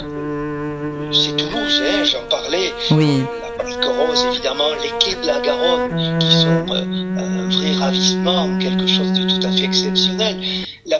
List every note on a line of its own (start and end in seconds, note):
0.00 1.52 D3
1.52 2.08 D4
2.08 3.60 A#3
3.61 4.37 B3
4.37 5.13 A#3
5.13 5.89 B3
5.90 6.64 E3
6.64 10.62 F#3